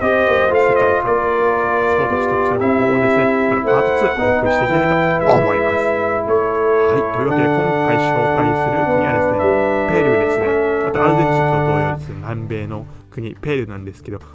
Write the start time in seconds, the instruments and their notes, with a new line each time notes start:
0.00 tuba C4, trombone G4, horn C5, trumpet D#5
0.27 tuba A#3
0.49 tuba A3, trombone F4, trumpet F5
0.75 trumpet D#5
1.03 tuba A#3, horn A#4, trumpet D5
2.08 tuba B3, horn G4
2.59 tuba C4, trombone E4, trumpet E5
3.63 tuba A3, horn C5, trumpet F#5
4.14 tuba B3, trombone D#4, horn B4
4.45 trumpet G5
4.67 tuba E3, trombone E4
5.20 tuba G#3, trumpet E5
6.26 tuba A3, horn A4, trumpet C#5
7.27 tuba D3, trombone D4, trumpet F#5
8.35 tuba D4
8.85 tuba B3, horn B4
9.38 tuba G3, trumpet E5
9.89 tuba A3, horn A4
10.44 trombone C#4
10.93 tuba D3, trombone D4, trumpet F#5